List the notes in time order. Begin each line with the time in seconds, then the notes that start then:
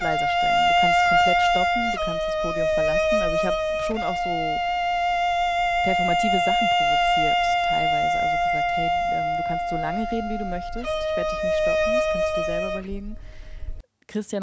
0.00 F5
1.97 D#5
3.95 F5
10.83 D#5